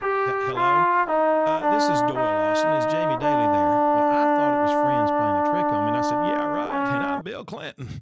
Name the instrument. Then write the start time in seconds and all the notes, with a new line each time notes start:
trombone
0.01 G4
0.56 F4
1.07 D#4
1.61 D4
2.15 D#4
3.20 D4
6.71 C#4